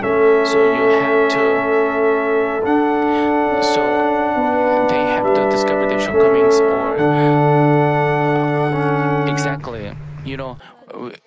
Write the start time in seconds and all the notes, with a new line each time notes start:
0.00 A3 C#4 A4 E5
2.62 D4 F#5
3.48 C#4
4.35 B3 B4
5.22 G3 E5
6.10 A3 C#4 A4
6.97 D3 D4 F#5
8.73 C#4